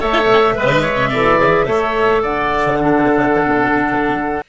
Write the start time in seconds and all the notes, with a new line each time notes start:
0.00 A3 A4 C#5 E5
0.54 G#3 B4
0.81 C#5
1.09 E3 A4 D5
1.38 G#4
1.65 A3 A4 C#5
2.22 D3 D5 F#5
2.80 D4 A4